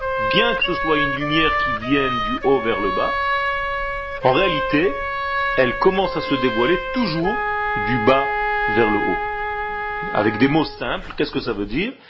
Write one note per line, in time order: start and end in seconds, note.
0.00 0.60 C5
0.62 1.19 C#5
1.19 1.79 D5
1.81 2.41 D#5
2.41 4.21 C#5
4.21 4.81 C5
4.81 6.01 C#5
6.03 7.23 C5
7.23 10.83 G#4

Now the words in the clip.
bien que ce soit une lumière qui vienne du haut vers le bas, en réalité, elle commence à se dévoiler toujours du bas vers le haut. Avec des mots simples, qu'est-ce que ça veut dire?